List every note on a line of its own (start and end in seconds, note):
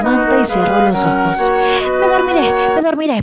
0.00 0.24 B3
0.00 0.45 D#4
0.00 0.48 F#4
0.00 0.47 D#5
0.25 0.48 A#3
0.46 0.92 G#3
0.46 0.91 G#4
0.46 0.92 B4
0.46 0.91 F5
0.91 1.36 F#3
0.91 1.36 C#4
0.91 1.37 A#4
0.91 1.78 F#5
1.36 1.82 A#3
1.36 2.80 F#4
1.36 1.82 C#5
1.78 2.38 B3
1.78 2.37 B4
1.78 2.23 D#5
2.26 2.80 F#5
2.37 2.80 A#3
2.37 2.80 C#5